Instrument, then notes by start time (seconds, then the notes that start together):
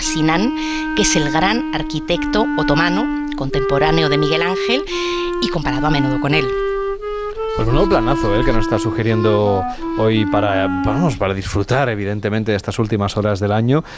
clarinet
0.00 D#4
2.11 D4
3.49 G4
4.87 F4
5.59 D4
6.28 G4
6.98 G#4
7.34 A4
7.67 E4
9.06 F4
9.40 B3
9.77 E4
10.12 D4
10.47 C#4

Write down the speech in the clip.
Sinan, que es el gran arquitecto otomano, contemporáneo de Miguel Ángel y comparado a menudo con él. Pues un nuevo planazo ¿eh? el que nos está sugiriendo hoy para, vamos, para disfrutar, evidentemente, de estas últimas horas del año.